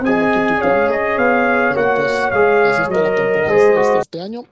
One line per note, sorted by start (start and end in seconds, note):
0.00 0.57 C4
0.00 1.75 G#4
0.00 0.58 D#5
0.00 0.61 G#5
0.58 1.17 C#4
0.58 3.44 C#5
0.58 0.89 F5
0.90 1.18 D#5
1.17 1.74 B3
1.17 1.75 F5
1.74 2.31 A#3
1.74 2.32 F#4
1.74 2.31 F#5
2.31 2.87 G#3
2.31 2.91 G#4
2.31 2.88 F5
2.87 3.45 F#3
2.87 3.49 A#4
2.87 4.03 D#5
3.45 4.02 G#3
3.45 3.75 G#4
3.45 4.03 C5
3.75 4.03 F#4